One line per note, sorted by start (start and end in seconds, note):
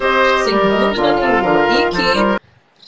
0.00 0.47 C4
0.00 0.94 G4
0.00 0.44 C5
0.00 0.49 D#5
0.44 0.96 G3
0.44 1.16 A#4
0.51 0.69 D5
0.69 0.93 D#5
0.94 1.20 D3
0.94 2.38 F4
0.94 1.93 F5
1.20 1.43 C3
1.20 1.42 A4
1.42 1.67 D3
1.42 1.90 A#4
1.70 1.91 D#3
1.91 2.14 F3
1.91 2.16 A4
1.91 2.38 C5
2.14 2.38 G3
2.14 2.38 A#4